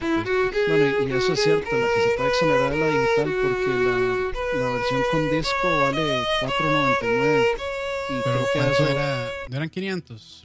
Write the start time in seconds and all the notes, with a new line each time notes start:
0.01 E4
0.25 F#4
0.53 G#4
1.10 F#4
1.35 G#4
1.65 A#4
2.16 B4
2.71 A#4
3.24 F#4
4.33 B4
5.43 C#5
5.92 D#5
6.47 C#5
7.01 A#4
7.58 C#5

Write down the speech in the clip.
Entonces, pues. Bueno, y, eso es cierto. La que se puede exonerar a la digital porque la, la versión con disco vale 4.99. Y pero creo que eso era, ¿no eran 500?